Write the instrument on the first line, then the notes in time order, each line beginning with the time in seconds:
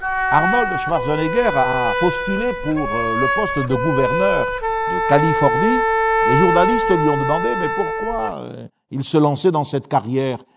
oboe
0.00 F#4
0.94 B4
2.74 C#5
3.69 B4
4.61 A4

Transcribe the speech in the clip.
Arnold Schwarzenegger a postulé pour euh, le poste de gouverneur de Californie, les journalistes lui ont demandé mais pourquoi euh, il se lançait dans cette carrière?